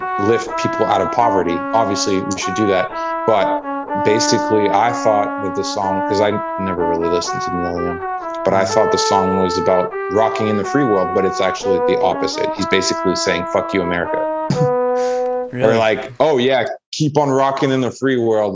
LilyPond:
\new Staff \with { instrumentName = "trombone" } { \time 4/4 \tempo 4 = 124 fis'4 e'4. d'8 cis'4~ | cis'4 fis'4 e'4 d'8 cis'8 | d'2 cis'2 | d'4 e'4 d'8 e'8 fis'4 |
g'8 fis'8 e'4 a'2~ | a'8 g'4. fis'2 | b4 cis'8 dis'8 e'2~ | e'4 dis'4 b2 | }